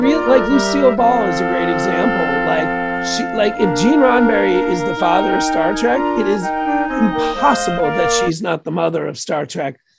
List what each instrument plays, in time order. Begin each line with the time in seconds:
0.00 bassoon A#3, clarinet F4, oboe A#4, flute D5
0.25 bassoon A3
0.47 bassoon G3, clarinet G4, flute E5
0.97 bassoon F3, clarinet C4, oboe A4, flute F5
3.55 bassoon A#3, clarinet D4, oboe A#4
4.95 bassoon D#4, clarinet D#4, flute G5
5.70 flute G#5
5.91 bassoon D4, clarinet F4, flute A#5
6.17 flute G#5
6.38 clarinet D#4, bassoon D#4, flute G5
6.65 bassoon D4
6.87 bassoon C4, oboe D#5, flute G#5
7.11 bassoon A#3, flute G5
7.33 bassoon G#3, clarinet C5, flute F5
7.81 bassoon A#3, clarinet A#4, oboe D5